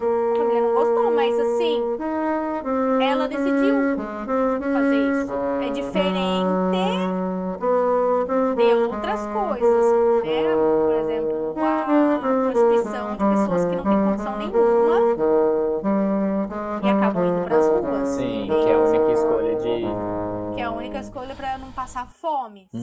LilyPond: \new Staff \with { instrumentName = "bassoon" } { \time 4/4 \tempo 4 = 91 ais2. dis'4 | c'4 cis'4 gis8 c'8 cis'4 | cis4 fis2~ fis8 b8~ | b8 c'8 ais8 gis4 ais4 dis8~ |
dis4. dis'8 d'8 c'8 ais8 gis8 | g8 f8 g8 gis8 ais4 dis4 | g4 gis8 g8 f8 dis8 cis4 | dis2 gis,2 | }